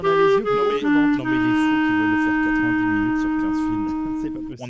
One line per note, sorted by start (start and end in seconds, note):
0.02 0.42 G4
0.42 0.81 G#4
0.81 1.21 D4
1.21 4.53 D#4